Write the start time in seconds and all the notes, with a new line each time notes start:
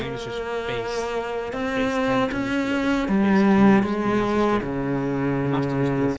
0.00 A#3
1.52 C4
2.31 C#4
3.08 G3
3.83 G#3
4.62 C#3